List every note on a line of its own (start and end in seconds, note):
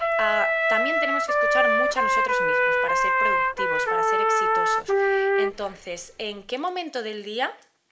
0.00 1.27 E5
1.27 1.92 D5
1.96 2.27 C5
2.27 2.88 B4
2.88 3.53 C5
3.57 3.86 B4
3.86 4.84 A4
4.88 5.53 G4